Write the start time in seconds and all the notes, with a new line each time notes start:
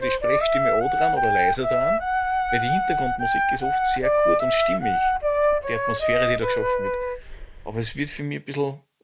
0.00 C5
0.20 D5
0.41 E5
0.80 F#5
1.16 G5
1.62 E5
1.99 F#5
3.18 G5
3.59 F#5
4.01 D5
4.39 E5
4.79 F#5
5.21 D5
5.62 C#5
5.99 D#5
6.40 B4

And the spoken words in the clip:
die Sprechstimme an dran oder leiser dran, weil die Hintergrundmusik ist oft sehr gut und stimmig die Atmosphäre, die da geschaffen wird. Aber es wird für mich ein bisschen